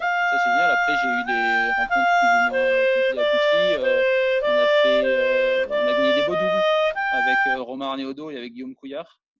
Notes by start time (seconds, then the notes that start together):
0.00 F5
1.25 G5
1.89 F5
2.51 C5
3.16 D5
3.81 C5
4.41 D5
5.02 C5
5.69 D5
6.29 D#5
6.94 G5